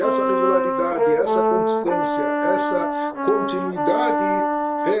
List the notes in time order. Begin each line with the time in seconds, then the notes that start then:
0.01 C4
0.97 A#3
1.24 A3
1.89 D4
3.14 C#4
3.74 D4